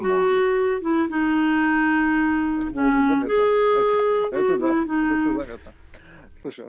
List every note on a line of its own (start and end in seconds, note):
0.00 0.81 F#4
0.81 1.08 E4
1.09 2.71 D#4
2.72 3.25 C#4
3.25 4.31 G#4
4.31 4.58 F#4
4.58 4.85 E4
4.85 5.39 D#4